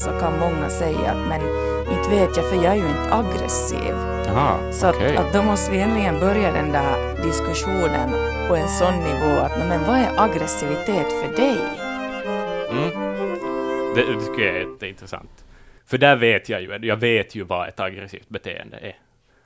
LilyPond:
<<
  \new Staff \with { instrumentName = "violin" } { \time 4/4 \tempo 4 = 130 cis''2 dis''4 b'4 | cis''4 dis''4 e''4 dis''4 | cis''2~ cis''8 d''4.~ | d''8 e''8 d''16 e''16 cis''4 d''4 e''8~ |
e''8 fis''4 g''4 ais''4 a''8~ | a''8 g''2 f''4.~ | f''8 g''4 f''8 dis''16 f''16 dis''8 d''4~ | d''8 c''2.~ c''8 | }
  \new Staff \with { instrumentName = "clarinet" } { \time 4/4 ais'2. gis'4 | fis'2 e'4 fis'4~ | fis'2.~ fis'8 b'8~ | b'4. ais'4 b'4 a'8~ |
a'4. ais'8 c''8 d''4 dis''8 | f''8 ais'4 c''2 ais'8~ | ais'4. c''2 b'16 a'16 | b'4 g'2. | }
  \new Staff \with { instrumentName = "saxophone" } { \time 4/4 fis'2 dis'2 | cis'4 b8 ais8 b2 | ais2~ ais8 b8 cis'8 d'8~ | d'8 g'4 fis'2 e'8~ |
e'8 d'2 g'4. | f'8 dis'2. d'8~ | d'8 dis'8 d'8 c'4 gis'4 f'8 | d'8 g'16 f'16 e'2. | }
  \new Staff \with { instrumentName = "bassoon" } { \time 4/4 fis2 g4 gis4 | ais4 b4 gis4 fis8 e8 | fis2~ fis8 b8 a8 g8 | fis8 e4 fis4 b4 cis'8~ |
cis'8 d'4 ais8 a8 g4 c'8 | d'8 dis'8 d'8 c'8 ais8 gis8 f8 ais8~ | ais8 dis4 gis4 g8 f8 d8 | g4 c2. | }
>>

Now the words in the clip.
så kan många säga att men inte vet jag för jag är ju inte aggressiv. Ah, Så att, att då måste vi egentligen börja den där diskussionen på en sån nivå att "Nå, men vad är aggressivitet för dig? Mm. Det, det tycker jag är jätteintressant. För där vet jag ju, jag vet ju vad ett aggressivt beteende är.